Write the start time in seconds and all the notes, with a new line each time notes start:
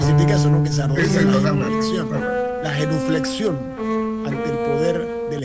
0.00 D3
1.07 G3
1.61 A3
2.19 B3
2.72 C4
3.77 A3
4.33 A#3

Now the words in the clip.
que significa eso, ¿no? Que se arrodilla sí, en la genuflexión. La genuflexión ante el poder del